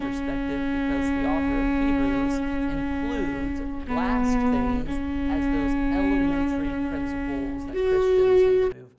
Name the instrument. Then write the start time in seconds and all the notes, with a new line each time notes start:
viola
0.00 C#4
3.87 B3
4.87 C#4
7.73 F#4